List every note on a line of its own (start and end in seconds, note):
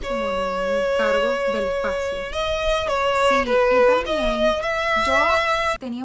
0.02 2.32 C#5
2.32 2.88 D#5
2.88 3.45 C#5
3.46 4.04 B4
4.06 4.62 D#5
4.62 5.76 E5